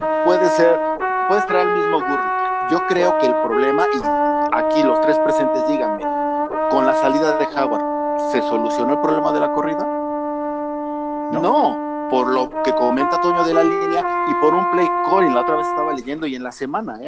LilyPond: \new Staff \with { instrumentName = "trombone" } { \time 4/4 \tempo 4 = 120 dis'2 fis'4 gis'4 | fis'2 dis'4 gis'4 | d'4 dis'2. | d'4 dis'2 d'4~ |
d'1~ | d'1~ | d'4 dis'4 f'4 g'4 | f'1 | }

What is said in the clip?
puede ser, puedes traer el mismo Gurley. Yo creo que el problema, y aquí los tres presentes díganme, con la salida de Howard, ¿se solucionó el problema de la corrida? no por lo que comenta Toño de la línea y por un play calling. La otra vez estaba leyendo y en la semana, ¿eh?